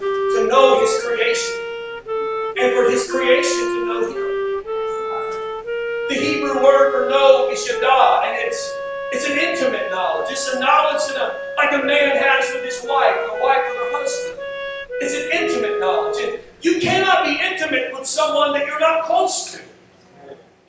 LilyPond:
\new Staff \with { instrumentName = "clarinet" } { \time 4/4 \tempo 4 = 117 g'4 gis'8 a'8 ais'2 | a'4 g'4 f'2 | g'4 a'2 ais'4 | gis'2. a'8 b'8 |
cis''1~ | cis''2. b'4~ | b'4 ais'4 b'2 | cis''4 b'4 gis'2 | }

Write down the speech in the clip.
to know his creation and for his creation to know him. The Hebrew word for know is yadah, and it's it's an intimate knowledge. It's a knowledge that a, like a man has with his wife, a wife with her husband. It's an intimate knowledge. And you cannot be intimate with someone that you're not close to.